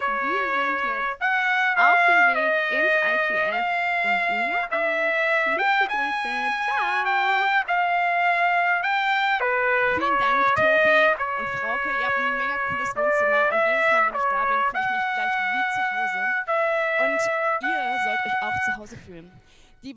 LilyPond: \new Staff \with { instrumentName = "trumpet" } { \time 4/4 \tempo 4 = 102 cis''2 fis''4 f''4 | dis''2 f''2 | e''4. g''8 gis''2 | g''4 f''2 g''4 |
b'4 cis''4 dis''4 cis''4~ | cis''2 d''4 e''4 | cis''4 fis''2. | e''2 fis''2 | }